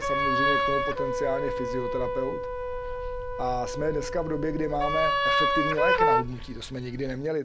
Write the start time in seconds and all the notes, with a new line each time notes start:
0.00 C#5
0.96 B4
4.79 C#5
5.76 B4
5.98 A4